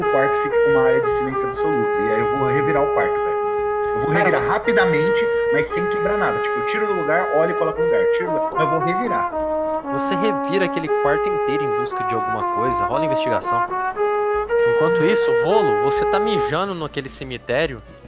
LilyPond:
\new Staff \with { instrumentName = "trombone" } { \time 4/4 \tempo 4 = 116 gis'4 ais'4 gis'8 g'8 gis'4~ | gis'1~ | gis'4 ais'2 gis'4~ | gis'2. ais'4 |
dis'8 f'8 fis'8 f'8 dis'4 cis'4~ | cis'4 gis'2 fis'4 | f'4 dis'4 f'8 fis'8 gis'4 | ais'2 gis'2 | }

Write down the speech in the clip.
o quarto fique com uma área de silêncio absoluto. E aí eu vou revirar o quarto, velho. Eu vou Cara, revirar você- rapidamente, mas sem quebrar nada. Tipo, eu tiro do lugar, olho e coloco no lugar. Tiro, do lugar, mas vou revirar. Você revira aquele quarto inteiro em busca de alguma coisa, rola investigação. Enquanto isso, Volo, você tá mijando naquele cemitério,